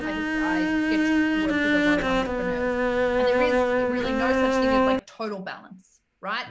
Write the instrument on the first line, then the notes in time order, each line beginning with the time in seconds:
cello
0.00 D#4
1.49 D4
2.01 C4
2.25 B3
4.03 C4